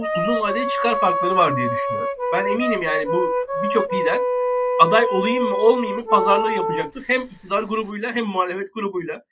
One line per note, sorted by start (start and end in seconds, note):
0.00 0.43 D#5
0.43 2.16 C#5
2.16 2.58 B4
2.58 2.79 D#5
2.82 3.03 C#5
3.03 3.45 B4
3.45 3.87 C#5
3.87 6.03 B4
6.05 6.91 A4